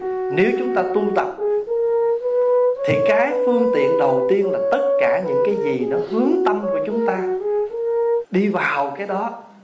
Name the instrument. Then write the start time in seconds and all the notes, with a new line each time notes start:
horn
0.00 F#4
1.38 G#4
1.67 A#4
2.20 B4
2.75 C#5
3.28 B4
4.41 C#5
5.23 B4
5.50 A#4
5.79 G#4
6.07 F#4
6.60 C#5
6.89 A#4
7.15 F#4
7.40 G#4
7.69 A#4